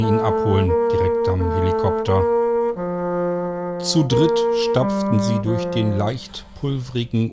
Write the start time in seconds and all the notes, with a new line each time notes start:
0.00 A3
0.66 A#3
1.38 A3
2.05 A#3
2.75 F3
4.09 A#3
4.79 G3
5.44 F3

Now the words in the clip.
ihn abholen, direkt am Helikopter. Zu dritt stapften sie durch den leicht pulvrigen,